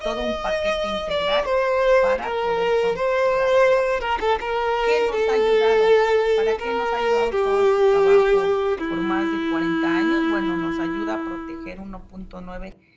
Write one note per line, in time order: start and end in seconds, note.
0.00 1.09 D#5
1.09 1.45 D5
1.45 2.18 C5
2.22 2.95 A#4
2.95 4.00 C5
4.00 4.18 A#4
4.20 4.38 A4
4.40 5.12 A#4
5.12 6.58 A4
6.59 7.31 A#4
7.31 8.77 G4
8.78 11.71 E4